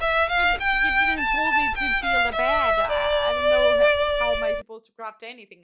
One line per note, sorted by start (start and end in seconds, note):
0.00 0.28 E5
0.28 0.57 F5
0.59 1.16 G5
1.16 1.74 A5
1.75 2.02 G5
2.02 2.31 F5
2.32 2.88 E5
2.88 4.62 D5